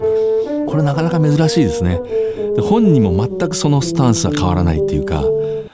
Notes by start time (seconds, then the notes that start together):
0.00 A3
0.45 D4
0.70 C#4
0.93 B3
1.40 A#3
1.90 B3
2.09 A3
2.36 G#3
2.82 A3
3.07 G3
3.29 F#3
3.80 E3
4.23 D3
4.75 G3
5.19 A3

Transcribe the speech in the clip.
これなかなか珍しいですね。で本人も全くそのスタンスは変わらないっていうか、